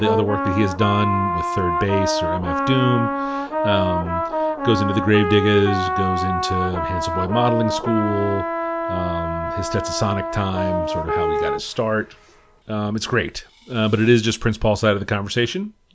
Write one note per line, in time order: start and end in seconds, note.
0.00 0.26 A3
0.26 0.78 C#4
0.78 1.86 F4
1.87 2.41 D#4
2.44 3.50 C#4
3.50 4.04 D#4
4.05 4.30 E4
4.30 4.57 D#4
4.57 5.11 C#4
5.13 5.64 G#4
5.64 6.72 F#4
6.74 7.29 E4
7.29 7.83 D#4
7.85 10.54 E4
10.54 11.07 D#4
11.07 11.61 G#4